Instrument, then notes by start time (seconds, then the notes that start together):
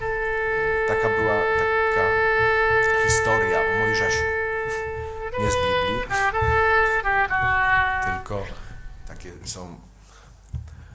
oboe
0.00 A4
5.32 B4
6.09 G4
6.32 A4
7.04 G4
7.29 F#4